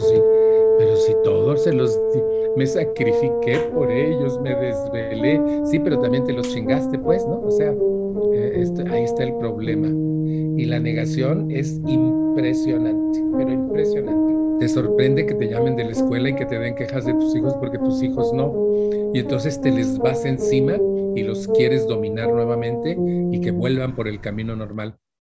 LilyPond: \new Staff \with { instrumentName = "tuba" } { \time 4/4 \tempo 4 = 81 a1 | ais4 b4 cis'4 d'4 | b4 c'8 ais8 gis8 g8 gis8 f8 | ais4 dis2. |
dis'2 c'8 gis8 dis'4 | gis4 ais8 c'8 cis'4 dis'8 cis'8 | c'8 ais8 gis4 cis'8 c'8 ais8 gis8 | g4 a4 ais4 f4 | }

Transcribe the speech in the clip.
sí, pero si todos se los, me sacrifiqué por ellos, me desvelé. Sí, pero también te los chingaste, pues, ¿no? O sea, eh, este, ahí está el problema y la negación es impresionante, pero impresionante. Te sorprende que te llamen de la escuela y que te den quejas de tus hijos porque tus hijos no. Y entonces te les vas encima y los quieres dominar nuevamente y que vuelvan por el camino normal.